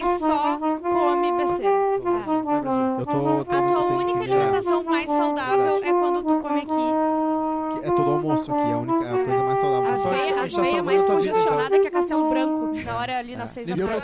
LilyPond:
\new Staff \with { instrumentName = "saxophone" } { \time 4/4 \tempo 4 = 149 f'8 dis'8 d'8 dis'8 f'2 | g'4 f'8 dis'8 d'8 c'4 d'8 | dis'8 f'2 g'4 f'8 | e'8 d'4 g'4 f'4 dis'8 |
d'8 dis'2. f'8~ | f'8 dis'8 d'4 e'8 fis'8 g'4~ | g'2 f'4 g'4 | a'4 g'8 f'8 dis'2 | }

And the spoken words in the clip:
E só come besteira. Vamos, Ah. Brasil. Vai, Brasil. Eu tô. A tendo- tua eu tenho única me- alimentação mais saudável Verdade. é quando tu come aqui. Que é todo almoço aqui, é a única é a É. coisa mais saudável. As que veias as tá mais a tua vida, então. congestionada que a Castelo Branco, na hora ali nas seis da E eu tarde.